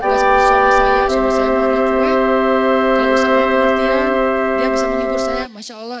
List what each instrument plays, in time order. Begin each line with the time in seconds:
0.00 bassoon B3, clarinet G4, oboe D5, flute G5
1.07 bassoon C4, oboe C5, flute E5